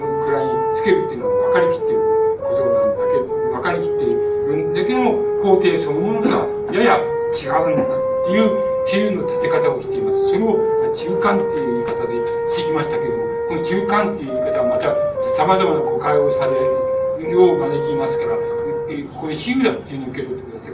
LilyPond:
\new Staff \with { instrumentName = "horn" } { \time 4/4 \tempo 4 = 101 a'2 b'4 a'4 | cis''4 b'8 a'8 gis'2~ | gis'2.~ gis'8 ais'8~ | ais'8 c''2. b'8~ |
b'8 g'4 a'4 ais'4.~ | ais'1 | dis''4 d''8 c''8 ais'4 c''4~ | c''4 ais'2. | }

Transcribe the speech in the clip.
位につけるっていうのは分かりきっていることなんだけど分かりきっているんだけども皇帝そのものとはやや違うんだっていう比喩の立て方をしています。それを中間っていう言い方でしてきましたけども、この中間っていう言い方はまた様々な誤解をされを招きますから、これ比喩だっていうふうに受け取ってください。